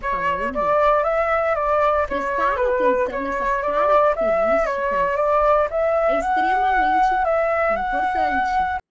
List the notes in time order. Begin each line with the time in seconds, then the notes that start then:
0.01 C#5
0.54 D5
1.03 E5
1.55 D5
2.09 C#5
2.56 B4
3.11 C#5
3.62 D5
4.15 E5
4.66 C#5
5.16 D5
5.70 E5
6.21 F#5
7.25 E5
7.76 F#5